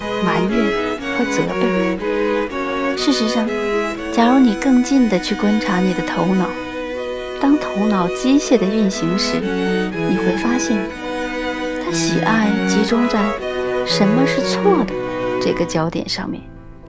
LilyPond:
<<
  \new Staff \with { instrumentName = "violin" } { \time 4/4 \tempo 4 = 121 dis''4 e''4 fis''4 cis''4 | b'4 cis''4 dis''4 e''4 | fis''1~ | fis''2 dis''2~ |
dis''2 e''4 fis''4 | gis''2 fis''2 | gis''4 fis''4 e''4 dis''4 | cis''2 b'2 | }
  \new Staff \with { instrumentName = "violin" } { \time 4/4 b'8 ais'8 gis'4 cis''8 b'8 ais'4 | gis'4 fis'2 gis'4 | cis''4 b'2.~ | b'1~ |
b'2. a'4 | gis'8 a'8 b'2.~ | b'4 ais'4 b'8 cis''8 dis''8 b'8~ | b'4 ais'4 fis'2 | }
  \new Staff \with { instrumentName = "viola" } { \time 4/4 gis'8 fis'8 e'8 dis'8 cis'4 fis'8 e'8 | dis'4 cis'4 b4. e'8~ | e'2 dis'2~ | dis'2 fis'2~ |
fis'2 b4 cis'8 dis'8 | e'2 dis'2 | e'8 dis'8 cis'4 gis'4 fis'4 | gis'4 fis'8 e'8 dis'2 | }
  \new Staff \with { instrumentName = "cello" } { \time 4/4 gis4 cis'8 b8 ais8 gis8 fis4 | gis4 ais4 b4 gis4 | a4 b2.~ | b1~ |
b4 a4 gis4 fis4 | e8 fis8 gis8 a8 b2 | e4 fis4 gis8 ais8 b4 | e4 fis4 b,2 | }
>>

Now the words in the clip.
埋怨。和责备。事实上，假如你更近的去观察你的头脑，当头脑机械的运行时，你会发现，他喜爱集中在“什么是错的”这个焦点上面，